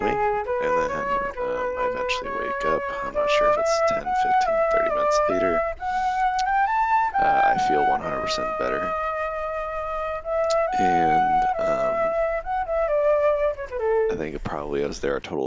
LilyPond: \new Staff \with { instrumentName = "flute" } { \time 4/4 \tempo 4 = 135 gis'4 b'4 cis''4 b'4~ | b'4 cis''2 d''4 | e''4 fis''4 e''4 d''4 | e''4 fis''4. g''8 a''4 |
g''4 fis''4 dis''2~ | dis''2. e''4 | fis''2 e''2 | fis''8 e''8 d''4. cis''16 b'16 a'4 | }